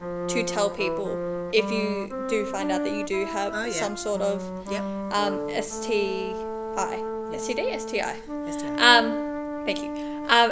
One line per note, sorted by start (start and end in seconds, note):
0.00 0.76 F3
0.76 1.02 E3
1.02 1.54 F3
1.55 2.07 G3
2.08 2.57 C4
2.57 3.09 D4
3.10 3.62 E4
3.62 4.13 F4
4.13 4.64 F#3
4.64 5.15 G3
5.15 5.67 D3
5.68 8.25 A3
8.25 10.32 D4